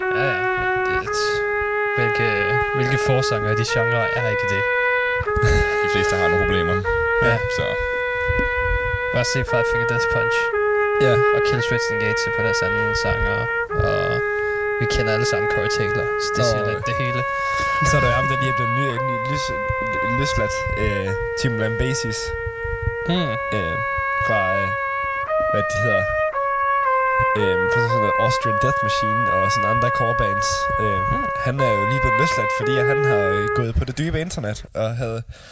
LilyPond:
\new Staff \with { instrumentName = "trumpet" } { \time 4/4 \tempo 4 = 57 fis'4 gis'2~ gis'8 ais'8 | b'4 gis'4. ais'8 b'4~ | b'4 ais'4 gis'4 ais'4~ | ais'4 gis'2. |
cis''2 c''2 | ais'2 cis''2 | dis''4 cis''8 c''8 ais'8 c''8 cis''4~ | cis''2 c''4 gis'4 | }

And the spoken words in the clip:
Ja, ja, men det, hvilke, hvilke forsanger af de genrer er ikke det? De fleste har nogle problemer. Ja. Så Bare se Five Finger Death Punch Ja. og Kill Switch Engage på deres anden sanger, og vi kender alle sammen Corey Taylor, så det Åh, siger øh. lidt det hele. Så er der jo ham, der lige er blevet ny, ny, lys, løsladt. Øh, Tim Lambesis. Mm. Øh, fra, øh, hvad de hedder, øh, for sådan noget Austrian Death Machine og sådan andre core bands. Øh, Hmm. Han er jo lige blevet løsladt, fordi at han har øh, gået på det dybe internet og havde...